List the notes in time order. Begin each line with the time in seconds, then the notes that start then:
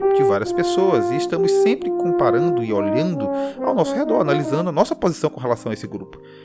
0.00 G4
0.44 F4
1.34 G4
1.79 F4
2.67 D#4
3.09 C#4
3.57 C4
3.79 C#4
4.02 D#4
4.24 F4
4.43 D#4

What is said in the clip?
de várias pessoas, e estamos sempre comparando e olhando ao nosso redor, analisando a nossa posição com relação a esse grupo.